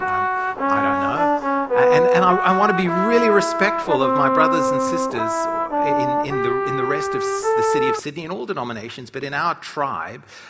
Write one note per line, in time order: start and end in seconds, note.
0.00 0.56 F#4
0.58 1.15 C#4
1.15 1.41 D4
1.41 1.69 C#4
1.69 2.26 B3
2.28 2.85 F#4
2.85 3.85 E4
3.86 3.99 D4
3.99 5.13 C4
5.17 5.70 E4
5.70 6.27 D4
6.30 7.42 G4
7.42 7.99 A4